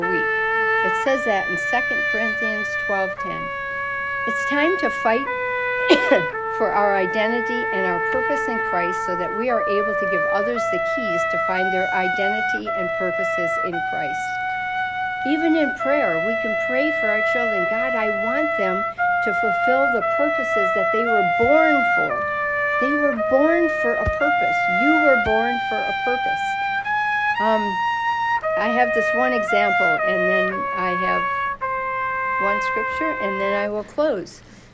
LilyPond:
\new Staff \with { instrumentName = "trumpet" } { \time 4/4 \tempo 4 = 57 a'4 d''2 cis''4~ | cis''4 b'4 a'2~ | a'4 d''4 e''4 fis''4 | e''4 fis''2 e''4~ |
e''2 f''4 e''4 | f''4 d''4 dis''4 f''4 | g''4. gis''8 ais''4 dis''4 | f''8 dis''8 cis''4 c''2 | }